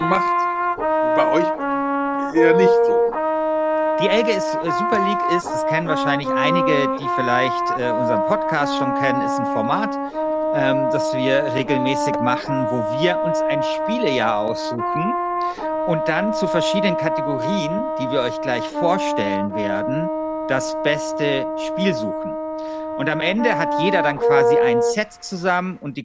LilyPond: \new Staff \with { instrumentName = "trombone" } { \time 4/4 \tempo 4 = 77 f'4 dis'4 cis'4 ais4 | dis'2 f'4 dis'8 cis'8 | c'4 f'4 dis'4 cis'4~ | cis'4 dis'2 d'4 |
dis'2. f'4 | dis'1 | d'4 dis'2.~ | dis'2 d'4 ais4 | }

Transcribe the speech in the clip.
macht. Bei euch eher nicht so. Die LGS äh, Super League ist, das kennen wahrscheinlich einige, die vielleicht äh, unseren Podcast schon kennen, ist ein Format, ähm, das wir regelmäßig machen, wo wir uns ein Spielejahr aussuchen und dann zu verschiedenen Kategorien, die wir euch gleich vorstellen werden, das beste Spiel suchen. Und am Ende hat jeder dann quasi ein Set zusammen und die